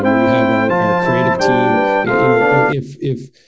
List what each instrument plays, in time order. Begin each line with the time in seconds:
0.00 tuba C4, trombone E4, horn C5, trumpet G5
0.68 tuba F3, trombone F4, trumpet A5
1.04 trombone E4
1.38 tuba G3, trombone D4, trumpet G5
1.72 horn B4
2.05 tuba A3, trombone C4, horn A4, trumpet F5
2.39 tuba B3, trombone D4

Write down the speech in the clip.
I mean, we have our our creative team. You know, if if